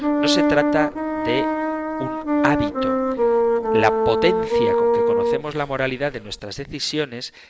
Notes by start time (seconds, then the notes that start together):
0.00 D4
0.94 D#4
2.25 D4
2.74 C4
3.16 A#3
3.61 A3
4.49 A#3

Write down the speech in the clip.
No se trata de un hábito, la potencia con que conocemos la moralidad de nuestras decisiones